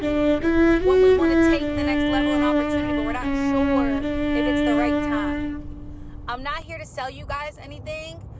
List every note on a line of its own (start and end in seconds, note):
0.00 0.40 D4
0.42 0.80 E4
0.80 1.19 F#4
1.19 1.59 E4
1.59 3.19 D4
3.21 4.01 C#4
4.01 5.61 D4